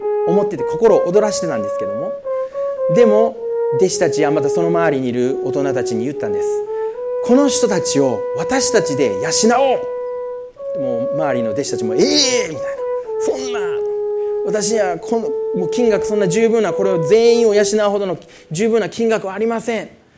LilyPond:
\new Staff \with { instrumentName = "horn" } { \time 4/4 \tempo 4 = 108 gis'4 ais'8 c''8 cis''2 | c''8 cis''8 c''4 ais'4 gis'4~ | gis'4 fis'2 gis'4 | a'8 b'2.~ b'8~ |
b'2. cis''4~ | cis''4 fis'4 b'8 cis''8 b'8 a'8 | gis'2. a'4~ | a'2 b'4 a'8 g'8 | }